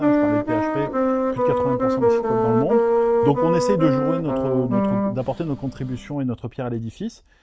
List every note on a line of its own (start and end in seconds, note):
0.00 0.44 D4
0.46 0.90 D#4
0.92 1.35 C4
1.35 1.78 B3
1.78 2.00 C4
2.00 2.21 A#3
2.21 2.66 A3
2.68 3.33 A#3
3.33 3.77 B3
3.77 4.22 C4
4.25 4.69 C3
4.69 5.14 G3